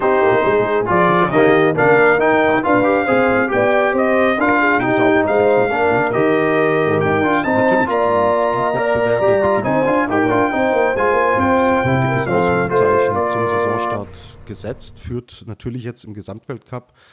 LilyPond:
<<
  \new Staff \with { instrumentName = "trumpet" } { \time 4/4 \tempo 4 = 137 c''2 d''4 dis''4 | f''4 g''4 f''2 | g''4 dis''4 f''4 g''4 | f''2 dis''2 |
g''4 a''4 ais''2~ | ais''2 gis''4 g''4~ | g''4 gis''4 g''2 | f''4 c''4 d''2 | }
  \new Staff \with { instrumentName = "horn" } { \time 4/4 g'4 gis'2 g'4 | ais'2 b'4 c''4 | d''4 c''4 ais'8 gis'8 g'4 | c''4 ais'2.~ |
ais'4 c''4 d''4. dis''8 | d''2 c''4 ais'4 | c''2.~ c''8 ais'8 | a'4 c''4 ais'2 | }
  \new Staff \with { instrumentName = "trombone" } { \time 4/4 dis'2 f'4 ais4 | d'4 dis'4 f'8 g'8 gis'4 | g'2 f'4 dis'4~ | dis'4 d'4 g'2~ |
g'8 f'8 dis'4 f'2 | ais'4 g'8 f'8 dis'8 f'8 g'8 f'8 | dis'4 f'2 e'4 | c'4 f'2. | }
  \new Staff \with { instrumentName = "tuba" } { \time 4/4 c'8 ais8 gis4 f4 dis4 | ais4 dis'4 d'4 c'4 | b4 c'4 d'4 dis'4 | gis4 ais4 dis2 |
dis'8 d'8 c'4 ais2~ | ais4 g4 c'8 d'8 dis'8 d'8 | c'8 ais8 gis8 ais8 c'4 c4 | f4 a4 ais2 | }
>>